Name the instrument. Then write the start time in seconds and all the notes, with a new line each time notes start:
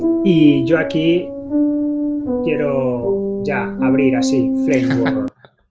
tuba
0.00 E4
0.75 C#4
1.49 D4
2.26 B3
3.02 G3
3.78 C4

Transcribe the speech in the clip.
Y yo aquí quiero ya abrir así, Flame World.